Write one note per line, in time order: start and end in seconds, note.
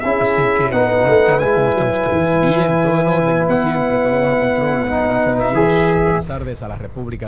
0.00 0.72 C#4
0.00 0.72 E4
0.00 0.69 G#4
0.00 0.69 E5
0.71 1.06 B3
0.71 1.41 D#4
0.71 6.27 B4
0.71 1.39 F#5
1.07 1.40 A3
1.39 1.74 G#3
1.39 4.87 E4
1.39 3.46 G#5
1.74 2.08 F#3
2.11 3.47 E3
3.47 5.51 B3
3.47 5.38 F#5
4.87 5.54 D#4
5.39 6.25 E5
5.51 6.20 E3
5.51 6.23 G#4